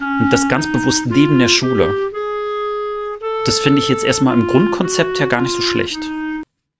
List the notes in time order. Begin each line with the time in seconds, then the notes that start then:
0.00 C#4
0.53 D#4
1.08 F4
1.60 G4
2.11 G#4
3.20 A4
4.26 F4
4.81 F#4
5.35 F4
5.90 D#4